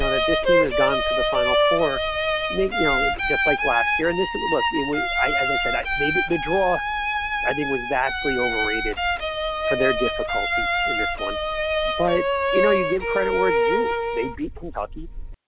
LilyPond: \new Staff \with { instrumentName = "violin" } { \time 4/4 \tempo 4 = 134 dis''4 c''8 d''8 dis''4 d''4 | dis''2 f''4 g''4 | gis''4 ais''2 f''4~ | f''4 g''4 gis''2~ |
gis''2 fis''2 | f''8 dis''2~ dis''8 f''4~ | f''4 dis''2 cis''4~ | cis''4 ais'2. | }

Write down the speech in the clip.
know, that this team has gone to the Final Four, you know, just like last year. And this, look, it was, I, as I said, I, they, the draw, I think, was vastly overrated for their difficulty in this one. But you know, you give credit where it's due. They beat Kentucky